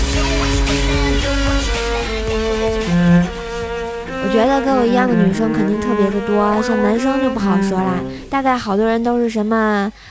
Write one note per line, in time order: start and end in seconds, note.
0.00 1.22 C#3
1.24 1.63 C#4
1.63 2.04 A#3
2.06 2.86 A3
2.86 3.25 F3
3.25 4.07 A#3
4.08 4.47 C4
4.47 4.67 A#3
4.69 4.87 G#3
4.87 5.07 G3
5.11 5.31 F3
5.32 5.71 D#3
5.71 6.12 G#3
6.12 6.53 A#3
6.54 6.95 B3
6.96 7.37 C4
7.38 7.76 G3
7.76 8.17 C3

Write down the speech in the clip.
我觉得跟我一样的女生肯定特别的多，像男生就不好说啦。大概好多人都是什么